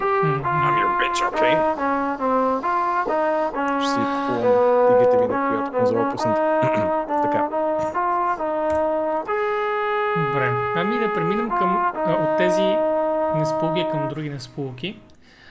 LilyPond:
\new Staff \with { instrumentName = "trombone" } { \time 4/4 \tempo 4 = 136 g'4 f'2 dis'4 | cis'4 c'4 f'4 dis'4 | cis'2 b2 | cis'4 b8 cis'8 dis'2 |
d'4 dis'4 f'4 dis'4~ | dis'4 gis'2.~ | gis'2 f'4 dis'4~ | dis'1 | }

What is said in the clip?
I'm your bitch, okay? Ще си купувам игрите ви на която конзола пусната. така. Добре. Ами да преминем към от тези несполуки към други несполуки.